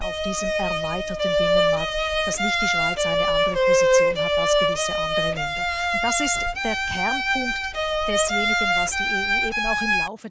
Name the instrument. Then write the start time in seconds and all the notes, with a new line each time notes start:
violin
0.01 D#5
1.19 D5
1.77 D#5
2.36 F5
2.96 D5
3.53 C5
4.15 D5
4.75 D#5
5.35 F5
6.54 G5
7.74 D#5
8.28 F5
8.91 G5
9.51 G#5